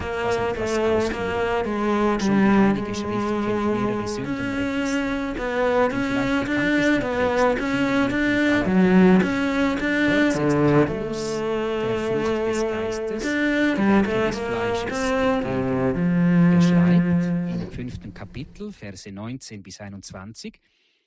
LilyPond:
\new Staff \with { instrumentName = "cello" } { \time 4/4 \tempo 4 = 109 ais4 a4 ais4 gis4 | g4 gis2~ gis8. cis'16~ | cis'4.~ cis'16 b4 cis'4 d'16~ | d'8. b4 cis'4 d'4 fis16~ |
fis8. cis'4 d'4 d4 a16~ | a1 | d'4 g8 a8 ais4 c'4 | c4 f2. | }